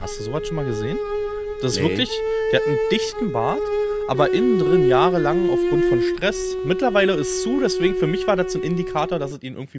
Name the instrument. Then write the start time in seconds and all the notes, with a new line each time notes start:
viola
0.00 G#4
2.08 A4
3.12 G#4
4.14 F#4
5.14 F4
6.22 F#4